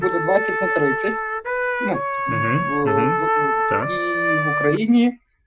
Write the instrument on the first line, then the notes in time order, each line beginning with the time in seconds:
trumpet
0.01 A4
1.45 B4
1.92 C#5
2.86 A4
3.81 D5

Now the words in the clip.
буде 20 на 30. Ну, uh-huh. В, в, І в Україні,